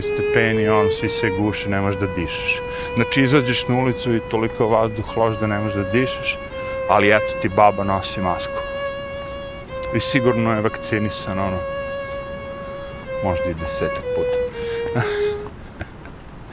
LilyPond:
\new Staff \with { instrumentName = "violin" } { \time 4/4 \tempo 4 = 124 gis'4 a'4 ais'4 b'4~ | b'1~ | b'2~ b'8 cis''4.~ | cis''4. c''2 cis''8~ |
cis''1 | c''2 cis''2~ | cis''2. c''4 | cis''4 b'4 ais'4 gis'4 | }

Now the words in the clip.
stepeni, ono, svi se guše, ne možeš da dišeš. Znači, izađeš na ulicu i toliko vazduh loš da ne možeš da dišeš, ali eto ti baba nosi masku. I sigurno je vakcinisan, ono, možda i desetak puta.